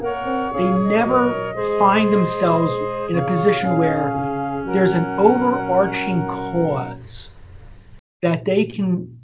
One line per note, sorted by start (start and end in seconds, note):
0.00 0.24 A#3
0.00 0.51 A#4
0.00 1.54 C#5
0.00 0.52 F#5
0.24 0.50 C4
0.51 1.03 C#4
0.51 1.02 G#4
0.51 0.78 F5
0.81 3.11 D#5
1.03 1.55 F#3
1.03 1.54 A#4
1.54 3.11 G#3
1.54 3.61 G#4
1.54 3.09 C5
3.11 3.61 C#3
3.11 3.61 C#5
3.11 4.64 F5
3.61 4.13 C#4
3.61 6.99 C#4
3.61 4.65 G#4
4.14 4.64 C#3
4.64 6.97 F#3
4.64 6.98 A#4
4.64 6.97 F#5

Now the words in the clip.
they never find themselves in a position where there's an overarching cause that they can